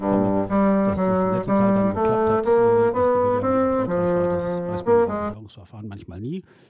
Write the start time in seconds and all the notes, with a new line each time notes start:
0.00 G2
0.49 G3
0.96 F#3
1.47 G3
1.94 A3
2.44 A#3
2.93 B3
3.41 C4
3.86 F3
4.85 A#3
5.07 G#3